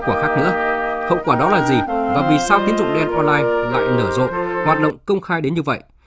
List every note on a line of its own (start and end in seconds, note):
0.00 1.26 D#3
0.00 1.23 A#3
0.00 1.22 G4
0.00 1.24 D#5
1.23 1.55 D#4
1.23 1.86 D#4
1.23 1.84 A#4
1.23 1.87 G5
1.55 1.85 D4
1.85 2.14 A3
1.85 2.45 C4
1.85 3.10 C5
1.85 2.48 F5
2.14 2.45 F3
2.45 2.76 G3
2.45 3.67 F4
2.45 3.10 D#5
2.76 3.06 A3
3.06 3.67 A#3
3.06 4.31 A#4
3.06 3.71 D5
3.68 4.29 D#3
3.68 4.29 G4
3.68 4.90 C5
4.29 4.90 F3
4.29 4.59 F4
4.29 4.90 A4
4.59 4.89 D#4